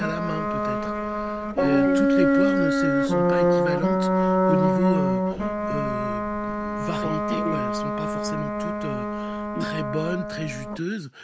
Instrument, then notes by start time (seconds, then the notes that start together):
bassoon
0.00 G#3
1.55 C#4
3.08 F3
3.80 F#3
5.38 G#3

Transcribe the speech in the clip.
à la main peut-être. Toutes les poires ne se- sont pas équivalentes au niveau euh, variété. Oui. Quoi. Elles sont pas forcément toutes euh, très bonnes, très juteuses.